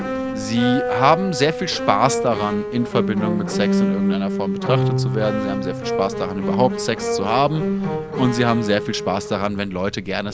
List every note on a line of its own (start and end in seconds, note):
0.00 0.56 C4
0.56 1.72 B3
1.74 2.02 C4
2.02 2.31 A#3
2.33 2.90 G#3
2.90 3.18 G3
3.18 3.47 F3
3.50 4.65 G3
4.65 5.23 C3
5.24 5.82 C4
5.82 6.11 A#3
6.11 6.40 G#3
6.41 6.69 G3
6.69 6.98 G#3
6.98 7.24 A#3
7.24 7.53 G#3
7.58 7.84 G3
7.84 8.13 D#3
8.15 9.32 G#3